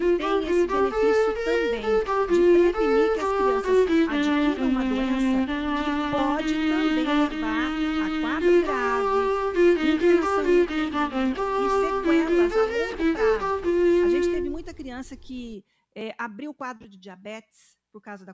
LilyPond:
\new Staff \with { instrumentName = "viola" } { \time 4/4 \tempo 4 = 132 f'8 g'8 f'8 g'8 a'4 ais'4 | a'8 g'8 f'4 a'4 g'4 | fis'8 e'8 d'4 c'2 | d'2 dis'4. d'8 |
dis'2~ dis'8 f'8 g'4~ | g'4 f'8 dis'8 f'8 g'8 f'8 dis'8 | d'8 c'8 g'4. e'8 f'8 a'8 | ais'8 e'8 a'8 g'8 f'2 | }